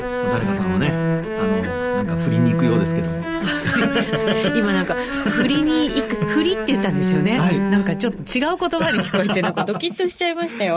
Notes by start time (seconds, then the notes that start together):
0.00 B3
0.41 G3
0.60 F#3
0.83 E3
1.23 A3
1.65 B3
2.05 E3
3.22 E4
3.44 D4
3.65 C#4
4.05 A3
4.46 D4
4.66 C#4
4.87 B3
5.07 C#4
5.27 D4
5.48 C#4
5.66 B3
5.88 A3
6.08 G#3
6.49 A3
6.69 G3
6.90 F#3
7.30 G3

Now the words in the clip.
はい、まあ、誰かさんはね、あの、なんか振りに行くようですけども。今なんか、振りに行く、振りって言ったんですよね。はい。なんかちょっと違う言葉に聞こえて、なんかドキッと しちゃいましたよ。